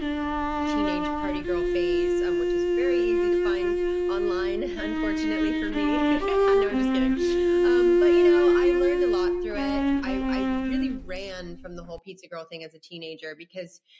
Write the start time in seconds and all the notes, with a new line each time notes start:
0.00 D4
1.44 F4
4.76 D#4
5.74 D4
6.20 G4
6.71 C4
7.16 F4
9.54 C#4
10.03 C4